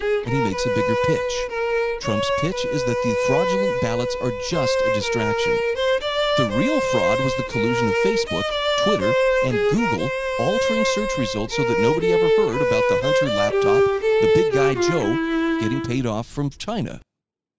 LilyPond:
\new Staff \with { instrumentName = "violin" } { \time 4/4 \tempo 4 = 120 gis'8 ais'8 b'2 ais'4 | cis''4 b'2.~ | b'4 c''4 ais'4. c''8 | d''4 c''2 ais'4~ |
ais'8 dis''8 d''4 c''4 gis'8 ais'8 | c''2. ais'4 | a'4 b'4 c''8 d''8 g'4 | a'4 g'8 f'8 e'2 | }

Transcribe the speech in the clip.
and he makes a bigger pitch. Trump's pitch is that the fraudulent ballots are just a distraction. The real fraud was the collusion of Facebook, Twitter, and Google altering search results so that nobody ever heard about the Hunter laptop, the big guy Joe getting paid off from China.